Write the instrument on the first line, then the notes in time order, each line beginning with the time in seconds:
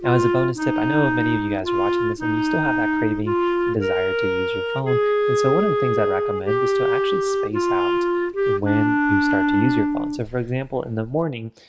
clarinet
0.00 F4
0.54 D#4
1.62 F4
2.17 D#4
3.23 F4
3.77 A#4
4.83 G#4
6.43 G4
7.51 F4
8.33 G4
8.61 D4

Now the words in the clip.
Now, as a bonus tip, I know many of you guys are watching this and you still have that craving and desire to use your phone, and so one of the things I'd recommend is to actually space out when you start to use your phone. So, for example, in the morning,